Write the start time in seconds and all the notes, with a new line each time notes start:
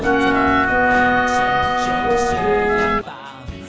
0.00 A#3 C#4 F#4 F#5
0.34 E5
0.66 B3 D#5
2.04 A#3
2.35 G#3 G#4
2.67 E5